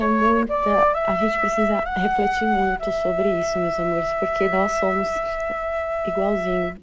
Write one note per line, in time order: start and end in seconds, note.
0.00 0.45 C#5
0.48 0.94 D5
0.94 1.85 E5
1.85 2.78 F#5
2.79 6.74 E5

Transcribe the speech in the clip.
é muita. A gente precisa refletir muito sobre isso, meus amores, porque nós somos igualzinho